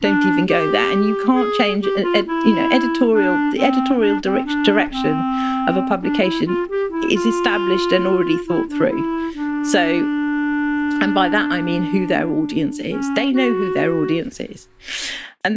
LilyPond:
\new Staff \with { instrumentName = "clarinet" } { \time 4/4 \tempo 4 = 135 d'4 g'2 gis'4 | g'8 f'8 e'2 d'4 | c'4 d'8 c'8 d'4 c'4~ | c'4. d'8 e'8 f'8 g'8 e'8 |
f'2. e'8 d'8 | e'4 d'2.~ | d'1~ | d'4 cis'4 fis'2 | }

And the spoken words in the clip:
don't even go there and you can't change you know, editorial the editorial direct, direction of a publication is established and already thought through. So, and by that I mean who their audience is. They know who their audience is. And